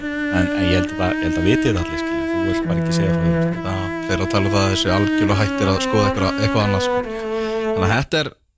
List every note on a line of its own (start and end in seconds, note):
0.00 0.86 D4
0.86 1.74 D#4
1.76 2.64 E4
2.64 3.53 E3
3.54 4.85 E4
4.85 5.29 D#4
5.31 5.74 C#4
5.74 6.16 C4
6.16 6.61 C#4
6.62 7.03 B3
7.03 7.92 A3